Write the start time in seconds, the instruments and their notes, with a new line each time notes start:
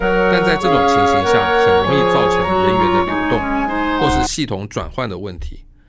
0.00 bassoon F#3, clarinet A#4, oboe C#5, flute F#5
0.60 bassoon C#4, clarinet G#4, flute F5
1.21 bassoon A#3, clarinet A#4, flute F#5
1.83 bassoon F3, clarinet G#4, flute G#5
2.42 bassoon F#3, clarinet F#4, flute A#5
2.76 clarinet F4
3.05 bassoon G#3, clarinet D#4, flute G#5
3.39 clarinet C#4
3.67 clarinet D#4, oboe C5
3.97 flute F#5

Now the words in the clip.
但在这种情形下，很容易造成人员的流动或是系统转换的问题。